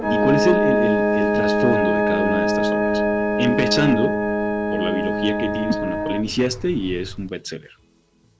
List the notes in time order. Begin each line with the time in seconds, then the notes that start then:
0.00 G#3 D#4 C5 G#5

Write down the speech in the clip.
cuál es el, el trasfondo de cada una de estas obras? Empezando por la biología que tienes con la cual iniciaste y es un bestseller.